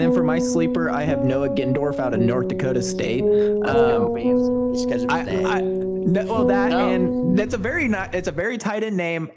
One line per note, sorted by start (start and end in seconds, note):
0.00 1.05 B3
1.07 2.12 C#4
2.13 3.18 F#3
3.18 3.70 G#3
3.71 4.22 A#3
4.22 5.27 B3
5.30 6.35 F#3
6.35 7.41 B3